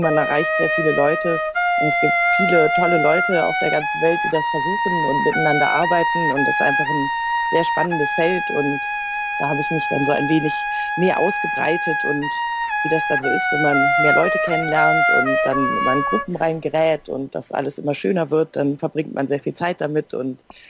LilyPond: \new Staff \with { instrumentName = "trumpet" } { \time 4/4 \tempo 4 = 118 dis''2. f''4~ | f''2~ f''8 fis''4 gis''8~ | gis''8 ais''2 fis''4 ais''8~ | ais''8 gis''4 ais''2 gis''8~ |
gis''1~ | gis''1 | ais''4 gis''4 fis''4 f''4 | dis''8 f''16 fis''16 f''4 dis''8 cis''4. | }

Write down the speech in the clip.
man erreicht sehr viele Leute. Und es gibt viele tolle Leute auf der ganzen Welt, die das versuchen und miteinander arbeiten. Und es ist einfach ein sehr spannendes Feld. Und da habe ich mich dann so ein wenig mehr ausgebreitet und wie das dann so ist, wenn man mehr Leute kennenlernt und dann immer in Gruppen reingerät und das alles immer schöner wird, dann verbringt man sehr viel Zeit damit und